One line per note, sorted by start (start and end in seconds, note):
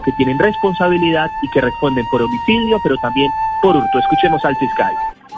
0.00 1.44 A5
1.44 2.90 A#5
2.94 3.66 A5
3.66 4.37 G5
4.37 5.11 A5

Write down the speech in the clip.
que tienen responsabilidad y que responden por homicidio, pero también por hurto. Escuchemos al fiscal.